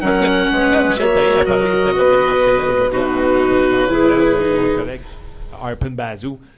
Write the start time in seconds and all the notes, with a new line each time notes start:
0.00 F#3 C#4 A#4 F#5
0.51 G#3 B4
0.96 A#3 F#4 C#5 E5
1.45 F#3 A#4 D#5
1.95 B3 B4
2.91 B2 D#4 F#4 B4
3.89 E3 E4 G#4
4.39 D#4